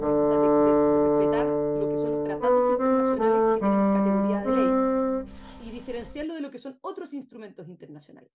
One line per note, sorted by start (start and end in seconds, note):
0.00 2.39 D3
2.39 2.77 B3
2.77 3.18 C4
3.18 3.58 A3
3.60 4.41 G3
4.44 5.24 C4